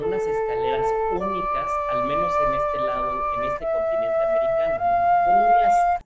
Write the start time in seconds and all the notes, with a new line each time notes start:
0.00 A4
1.18 D5
3.59 E5
4.77 F5